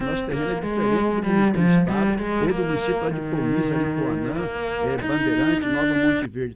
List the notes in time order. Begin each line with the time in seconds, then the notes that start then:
0.00 C4
0.32 A#3
0.62 G#3
1.22 G3
1.55 F3
1.89 G3
2.18 G#3
2.50 A#3
3.11 D#3
4.35 A#3
5.01 D#4
5.61 D4